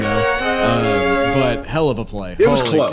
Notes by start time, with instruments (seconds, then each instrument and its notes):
0.00 cello A#3, viola A#4, violin C#5 F#5
0.39 cello C4, viola G#4, violin D#5
0.80 cello C#4, violin C#5 F5